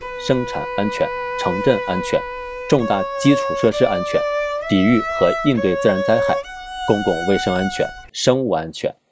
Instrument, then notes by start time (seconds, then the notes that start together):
violin
0.01 B4
2.79 C#5
3.71 D5
4.61 E5
5.56 C#5
6.43 F#5